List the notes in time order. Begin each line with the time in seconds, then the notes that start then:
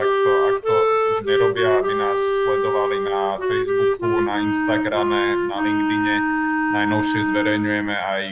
0.00 G4
0.62 A4
1.24 G4
1.53 F#4
1.81 G4
3.38 F#4
3.65 G4
3.99 F4
4.28 D#4
4.92 F4
5.53 D#4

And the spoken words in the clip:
ak to, ak to už nerobia, aby nás sledovali na Facebooku, na Instagrame, na LinkedIne. Najnovšie zverejňujeme aj